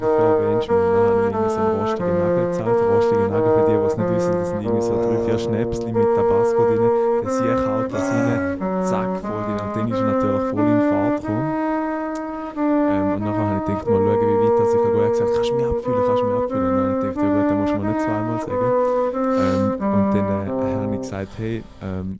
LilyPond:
\new Staff \with { instrumentName = "bassoon" } { \time 4/4 \tempo 4 = 91 dis4 ais4 a4 f4 | ais4 dis4 f4 ais,4~ | ais,4 ais2 c'4 | cis'4 fis4 gis4 c'4 |
d'4 dis'2 d'4 | dis'4 ais2. | b4 c'4 d'4 dis'4 | b4 c'4 g4 c4 | }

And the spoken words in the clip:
dafür erwähnst du mich. Und dann habe ich mir irgendwie so einen rostigen Nagel gezahlt. Rostigen Nagel, für die, die es nicht wissen, das sind irgendwie so drei, Ah. vier Schnäpsli mit Tabasco drin. Der Sieg haut das rein, Wow. zack, voll drin. Und dann ist er natürlich voll in Fahrt gekommen. Ähm, und nachher habe ich gedacht, mal schauen, wie weit das ich gehen. Er hat gesagt, kannst du mich abfüllen, kannst du mich abfüllen. Und dann habe ich gedacht, ja gut, dann musst du mir nicht zweimal sagen. Ähm, und dann äh, habe ich gesagt, hey, ähm,